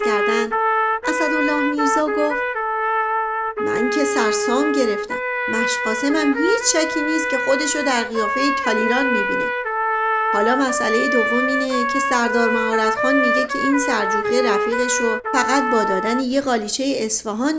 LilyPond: \new Staff \with { instrumentName = "trumpet" } { \time 4/4 \tempo 4 = 118 gis'4 a'4 b'4. a'8 | gis'8 b'8 a'2 gis'4~ | gis'2 b'2 | gis'8 ais'8 b'2. |
cis''4 b'2 a'4~ | a'4 d''2 cis''4 | b'4 a'8 d''4 cis''8 b'8 a'8 | gis'4 b'4 a'2 | }